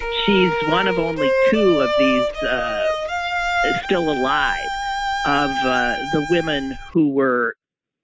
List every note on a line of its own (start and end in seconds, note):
0.00 1.15 A#4
1.16 1.53 C5
1.53 2.30 D5
2.34 3.08 D#5
3.08 3.82 F5
3.82 6.90 G5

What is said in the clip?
She's one of only two of these uh, still alive of uh, the women who were